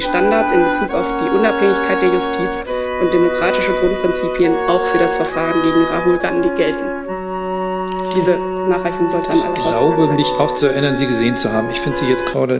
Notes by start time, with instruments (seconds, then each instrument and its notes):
0.00 bassoon B3, clarinet D4, oboe B4, flute G5
0.87 bassoon A#3, clarinet C#4, oboe C#5, flute F#5
2.64 bassoon B3, clarinet F#4, oboe B4, flute D#5
4.41 bassoon A#3, oboe C#5, flute F#5
5.26 bassoon B3, oboe D#5, flute G#5
6.17 bassoon C#4, clarinet F4, oboe C#5
7.05 bassoon F#3, clarinet F#4, flute A#5
8.83 flute A5
9.26 bassoon G#3
9.73 bassoon A#3
10.19 bassoon B3
10.58 bassoon C#4, flute G#5
11.48 bassoon C#3, clarinet F4
11.89 oboe B4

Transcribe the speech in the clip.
Standards in Bezug auf die Unabhängigkeit der Justiz und demokratische Grundprinzipien auch für das Verfahren gegen Rahul Gandhi gelten. Diese Nachreichung sollte an alle Ich glaube, sein. mich auch zu erinnern, Sie gesehen zu haben. Ich finde Sie jetzt gerade